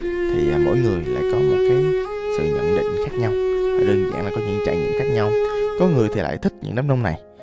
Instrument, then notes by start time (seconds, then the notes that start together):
viola
0.01 F4
1.03 F#4
2.04 G#4
3.10 F#4
4.11 G#4